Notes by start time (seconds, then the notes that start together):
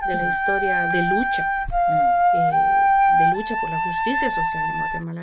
0.00 G5
1.70 F5
2.51 G5
3.33 A5